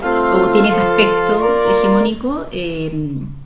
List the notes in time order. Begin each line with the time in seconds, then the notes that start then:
0.00 A3 C4 F4 F5
0.68 F3 F4 A4
1.39 A#3 A#4 D5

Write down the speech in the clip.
o tiene ese aspecto hegemónico eh,